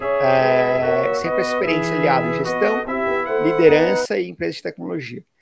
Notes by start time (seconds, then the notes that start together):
0.00 C#4 G#4 C#5 E5
0.37 G#3 B4
0.82 A#3 F#4 C#5
1.23 B3 B4 D#5
1.63 E3 G#4 E5
2.43 B3 F#4 D#5
2.66 A4
2.85 C4 E4 G4 E5
3.07 B3
3.25 A3 C5 F#5
3.66 B3 D#4 B4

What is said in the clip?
é, sempre essa experiência aliada em gestão, liderança e empresa de tecnologia.